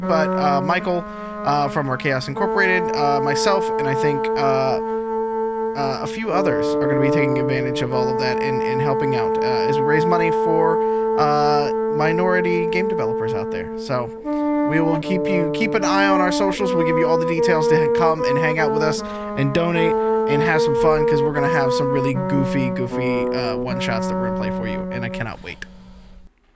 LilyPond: \new Staff \with { instrumentName = "bassoon" } { \time 4/4 \tempo 4 = 76 fis4 gis2 a4~ | a1 | d2 a2~ | a1~ |
a2 d'4 d4 | d'4 b4 ais4 b8 a8 | gis4 a4 ais4 b4 | fis4 b,4 fis2 | }